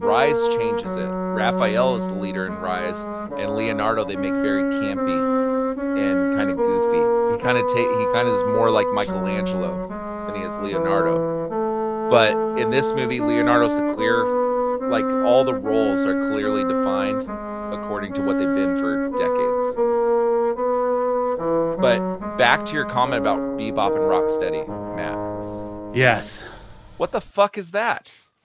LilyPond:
\new Staff \with { instrumentName = "bassoon" } { \time 4/4 \tempo 4 = 73 ais4 fis2 gis4 | cis4 cis'4 c'4 cis'4 | ais4 b2 fis4 | gis4 e4 a2 |
d'4 b4 c'4 cis'4 | c'4 gis4 cis'4~ cis'16 b8. | ais4 b4 e8 fis8 gis4 | cis4 dis4 gis,2 | }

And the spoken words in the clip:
Rise changes it. Raphael is the leader in Rise and Leonardo they make very campy and kind of goofy. He kind of take he kind of is more like Michelangelo than he is Leonardo. But in this movie Leonardo's the clear like all the roles are clearly defined according to what they've been for decades. But back to your comment about Bebop and Rocksteady, Matt. Yes. What the fuck is that?